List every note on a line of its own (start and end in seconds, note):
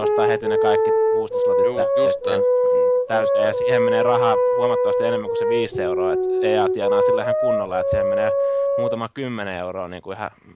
0.00 0.41 G#4
0.42 1.29 A4
1.30 1.73 B4
1.73 2.17 C#5
2.21 3.07 B4
3.07 3.51 C#5
3.51 5.25 B4
5.25 5.68 A#4
5.72 6.79 F#4
6.79 7.21 B4
7.21 7.65 D#5
7.68 8.98 C#5